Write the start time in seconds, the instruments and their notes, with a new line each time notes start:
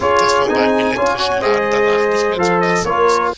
0.00 tuba C#4, trombone F4, horn G#4, trumpet C#5
0.48 tuba C4, trombone D#4, trumpet G#5
0.94 tuba C#4, trombone F4, horn C#5
1.18 trombone F#4
1.40 tuba G#3, trombone G#4, horn C5, trumpet D#5
2.36 tuba F3, trombone A4, trumpet F5
2.60 trumpet D#5
2.84 tuba A#3, trombone F4, horn A#4, trumpet C#5